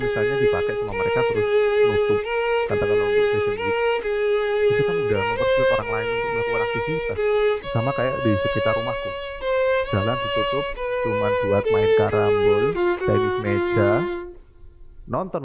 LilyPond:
\new Staff \with { instrumentName = "violin" } { \time 4/4 \tempo 4 = 134 gis'2 ais'4 gis'4~ | gis'4 ais'4 gis'2 | ais'4 gis'2~ gis'8 ais'8 | c''4 ais'2. |
gis'4 cis''2.~ | cis''4 c''4 cis''2 | b'2 a'4 gis'4~ | gis'8 f'8 fis'4 f'2 | }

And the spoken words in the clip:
misalnya dipakai sama mereka terus nutup, katakanlah untuk Fashion Week. Itu kan udah mempersulit orang lain untuk melakukan aktivitas. Sama kayak di sekitar rumahku. Jalan ditutup cuman buat main karambol, tenis meja, nonton